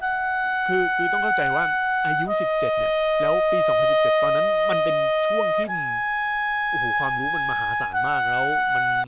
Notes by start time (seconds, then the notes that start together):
0.00 F#5
2.26 D#5
5.66 G#5
7.92 F#5